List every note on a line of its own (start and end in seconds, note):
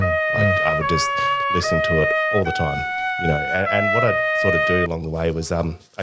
0.00 0.80 D#5
0.80 1.61 C#5
1.62 2.43 D#5
2.44 3.65 F#5
3.65 4.06 E5
4.06 4.86 D#5